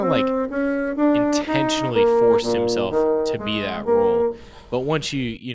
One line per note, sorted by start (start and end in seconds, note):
0.00 0.48 C4
0.49 0.96 C#4
0.96 1.44 D4
1.46 1.93 D#4
1.93 2.41 A#3
2.41 2.89 A#2
2.89 3.38 D#3
3.38 3.84 G#3
3.84 4.33 A#3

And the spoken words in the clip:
of like intentionally forced himself to be that role. But once you, you